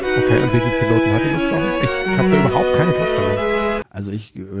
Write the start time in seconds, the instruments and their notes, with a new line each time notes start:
0.00 cello D#4, viola F#4, violin B4 F#5
0.28 violin G#5
0.38 violin F#5
0.48 cello E4, viola E4, violin G#5
1.16 cello D#4
1.34 cello C#4, violin C#5
1.58 cello B3
1.82 cello A#3, viola F#4, violin F#5
2.05 cello F#3, violin A#4
2.20 violin B4
2.26 violin A#4 E5
2.48 cello B3, violin B4 D#5
2.97 cello A3
3.35 cello G#3, viola G#4, violin E5